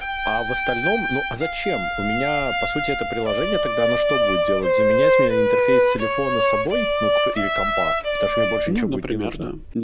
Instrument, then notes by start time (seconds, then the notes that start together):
violin
0.00 G5
1.40 F5
3.25 D5
4.62 C5
5.29 B4
5.98 C#5
6.70 D5
7.35 E5
8.03 D5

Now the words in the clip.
А в остальном, ну, а зачем? У меня, по сути, это приложение тогда, оно что будет делать? Заменять мне интерфейс телефона собой? Ну, или компа? Потому что мне больше ничего ну, например, будет не нужно. Да.